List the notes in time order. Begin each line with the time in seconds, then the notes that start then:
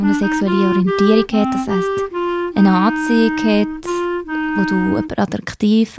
0.01 D4
0.21 D#4
0.44 F4
0.84 G4
1.29 C4
1.66 G4
2.10 F4
2.52 D#4
3.83 F4
4.24 D#4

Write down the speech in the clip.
eine sexuelle Orientierung hat, das heisst eine Anziehung hat, wo du attraktiv,